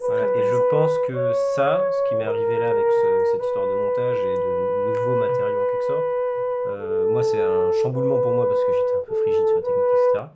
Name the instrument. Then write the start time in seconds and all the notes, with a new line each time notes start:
horn
0.00 B4
1.13 C#5
2.26 A#4
3.39 B4
6.79 A4
7.92 B4
9.08 A4
9.63 B4